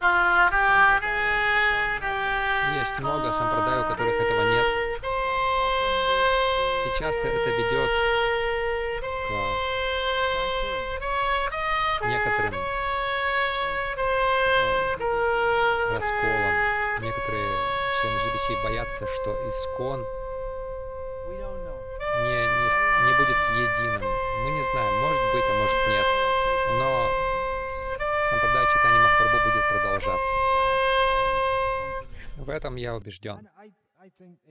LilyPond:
\new Staff \with { instrumentName = "oboe" } { \time 4/4 \tempo 4 = 60 f'8 g'8 gis'4 g'4 dis'4 | ais'4 c''2 ais'4~ | ais'4 c''2 cis''8 dis''8 | gis'8 cis''4. c''4 ais'4 |
gis'4 cis''2 c''4~ | c''2 d''2 | c''1 | d''2 c''2 | }